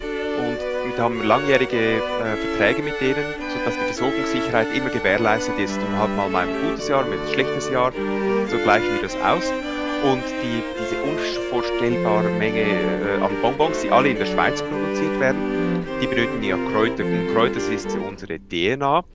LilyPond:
<<
  \new Staff \with { instrumentName = "violin" } { \time 4/4 \tempo 4 = 106 d''2 fis''4 d''4 | e''4 fis''4 g''4 e''4 | fis''2 e''2 | d''2 ais'4 f''4 |
g''2. f''8 dis''8 | d''4 c''4 d''4 ais'4 | c''4 d''4 b'4 g'4 | c''4 ais'4 a'4 g'8 a'16 ais'16 | }
  \new Staff \with { instrumentName = "violin" } { \time 4/4 a'4 b'4 cis''4 b'4 | a'2 b'4 a'4~ | a'4 b'2 a'8 g'8 | fis'2 g'4 a'8 b'8 |
c''4 d''4 c''2~ | c''8 ais'8 a'2~ a'8 g'8 | fis'8 g'8 a'4 g'4 d'4 | g'4 f'8 e'8 f'2 | }
  \new Staff \with { instrumentName = "viola" } { \time 4/4 fis'1 | e'4 d'2 e'4 | d'2. cis'4 | a2 d'8 ais8 f'4 |
dis'4 d'4 dis'4 f'4~ | f'2 d'2 | dis'4 d'2 b4 | c'2. d'8 ais8 | }
  \new Staff \with { instrumentName = "cello" } { \time 4/4 d'4 b4 ais4 b4 | cis'4 d'4 b4 cis'4 | d'4 b4 g4 a4 | d2 g4 d'4 |
c'4 b4 c'8 ais8 a4 | ais4 f4 fis4 g8 ais8 | a8 g8 fis8 d8 g4. f8 | dis8 d8 c4 f8 g8 ais8 g8 | }
>>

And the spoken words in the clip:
Und wir haben langjährige äh, Verträge mit denen, sodass die Versorgungssicherheit immer gewährleistet ist. Und hat mal ein gutes Jahr, mal ein schlechtes Jahr und so gleichen wir das aus. Und die, diese unvorstellbare Menge äh, an Bonbons, die alle in der Schweiz produziert werden, die benötigen ja Kräuter. Und Kräuter ist unsere DNA.